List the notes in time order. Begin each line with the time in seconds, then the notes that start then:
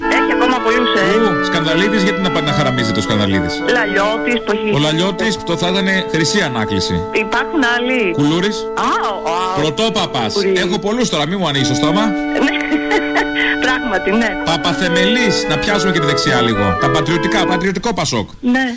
0.00 A3 C#4 E4 A4
0.27 D4 B4
0.54 E4 A4 C#5
0.84 G#3
1.08 F#3 D4 D5
1.64 E3 B4 E5
2.18 A3 C#4 A4
2.46 G3 B3
2.74 F#3 C#4
3.03 E3
3.29 D3 D4 F#5
3.58 E3
3.86 F#3
4.13 D3
4.38 A3 C#4 E5
11.54 D4 F#5
12.68 D3
13.79 D4
14.57 C#4
14.83 B3
14.90 B4
15.15 A3
15.42 G#3 G#5
15.67 F#3 A4 F#5
15.95 E3 G#4 E5
16.22 F#3 C4 A4
16.49 G#3 B3 B4 D5
16.76 E3 E4 G#4
17.05 A3 E4 C5
17.33 D4 B4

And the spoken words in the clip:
Έχει ακόμα πολλούς, ε. Ου, Σκανδαλίδης, γιατί να πάει να χαραμίζεται ο Σκανδαλίδης; Λαλιώτης που έχει. Ο Λαλιώτης, το θα ήταν χρυσή ανάκληση. Υπάρχουν άλλοι. Κουλούρης. Α, ο, α, Πρωτόπαπας. Κουλούρης. Έχω πολλούς τώρα, μην μου ανοίξεις το στόμα. Πράγματι, ναι. Παπαθεμελής, να πιάσουμε και τη δεξιά λίγο. Τα πατριωτικά, πατριωτικό Πασόκ. Ναι.